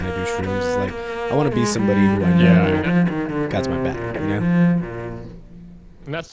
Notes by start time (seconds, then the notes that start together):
0.00 A#3
0.44 B3
0.89 A#3
1.52 G#3
1.78 G3
2.20 F3
2.63 D#3
2.85 F3
3.09 D#3
3.29 D3
3.52 C3
3.92 A#2
4.17 D#3
4.39 F3
4.81 A#2